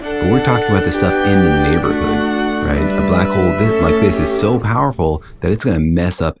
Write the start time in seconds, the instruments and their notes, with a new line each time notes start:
0.00 double bass D4, cello D4, violin A4 F#5
0.92 double bass B3, violin G4 G5
1.83 double bass A3, violin F#4 F#5
2.75 double bass G3, violin B4 E5
3.62 double bass A3, cello C#4, violin A4
4.13 violin G4